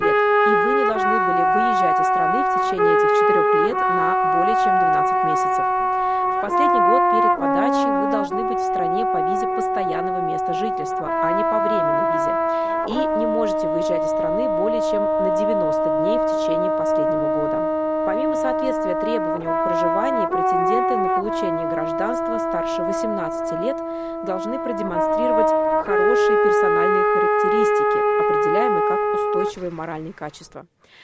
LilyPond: \new Staff \with { instrumentName = "trombone" } { \time 4/4 \tempo 4 = 65 gis'4 fis'2 gis'4 | fis'2. f'4 | cis'4 fis'2. | e'2 dis'2~ |
dis'1~ | dis'4 e'4 fis'4 e'4~ | e'2. dis'4 | gis'1 | }